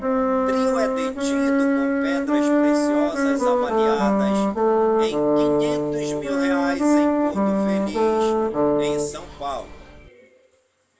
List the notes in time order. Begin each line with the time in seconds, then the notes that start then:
0.00 C4
1.15 C#4
2.26 D4
3.13 C#4
3.38 B3
3.68 A3
3.98 G3
4.54 A3
5.09 D3
6.23 C#4
6.78 D4
7.34 G3
7.93 A3
8.52 D3